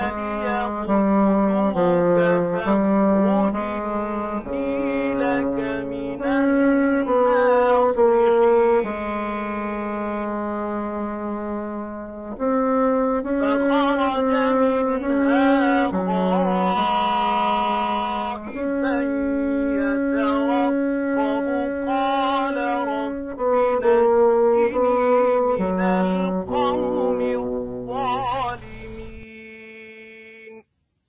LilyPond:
\new Staff \with { instrumentName = "bassoon" } { \time 4/4 \tempo 4 = 68 gis4 g4 f4 g4 | gis4 cis2 cis'4 | b4 ais4 gis2~ | gis2 c'4 cis'4 |
c'4 cis'4 fis4 gis4~ | gis4 cis'2.~ | cis'2~ cis'8 b8 ais4 | b4 fis4 b,2 | }